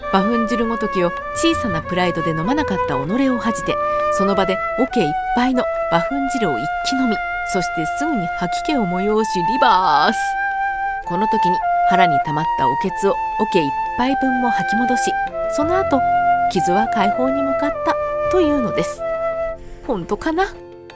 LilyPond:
\new Staff \with { instrumentName = "flute" } { \time 4/4 \tempo 4 = 98 d''4 cis''4 d''4 cis''4 | b'4 cis''4 d''4 e''4 | fis''4 e''4 f''2~ | f''2. a''4 |
g''2 a''4 f''4 | ais''4 a''2 g''4~ | g''4 e''4 f''4 g''8 f''8 | e''4 d''2 e''4 | }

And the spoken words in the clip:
馬糞汁ごときを小さなプライドで飲まなかった己を恥じてその場で桶いっぱいの馬糞汁を一気飲みそしてすぐに吐き気を催しリバース。この時に腹に溜まったおけつを桶一杯分も吐き戻しその後傷は解放に向かったというのです。本当かな？